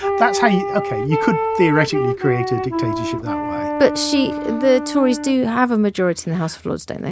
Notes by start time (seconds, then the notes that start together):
0.00 G4
1.08 A4
1.89 G4
2.17 F#4
2.67 E4
3.22 D4